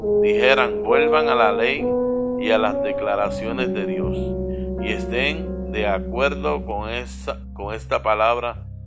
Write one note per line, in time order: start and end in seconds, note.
0.00 0.86 G#3
0.86 1.76 A#3
1.79 2.68 B3
2.68 3.56 C#4
3.56 6.70 F#3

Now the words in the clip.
dijeran, vuelvan a la ley y a las declaraciones de Dios y estén de acuerdo con, esa, con esta palabra